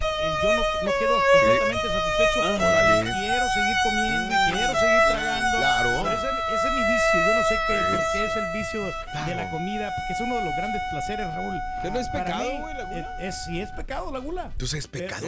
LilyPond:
\new Staff \with { instrumentName = "violin" } { \time 4/4 \tempo 4 = 139 dis''2 cis''2 | dis''2 e''4 fis''4~ | fis''2 g''8 fis''8 e''4 | fis''2 e''2~ |
e''1~ | e''4 fis''2.~ | fis''1~ | fis''1 | }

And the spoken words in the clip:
eh, yo no, no quedo completamente satisfecho. Ah. Órale. Y quiero seguir comiendo y quiero seguir tragando. claro. Pero ese, ese es mi vicio. Yo no sé qué, Sí. por qué es el vicio de la comida, porque es uno de los grandes placeres, Raúl. ¿Que no es Para pecado, güey, la gula? Es, es- sí, es pecado la gula. Entonces es pecador.